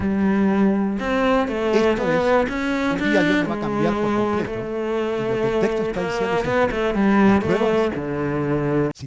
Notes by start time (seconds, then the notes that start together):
0.00 G3
0.99 C4
1.48 A3
1.97 B3
2.48 C#4
2.99 D4
3.45 G#3
4.46 A3
5.95 A#3
6.44 B3
6.71 A3
6.94 G3
7.41 A3
7.95 D3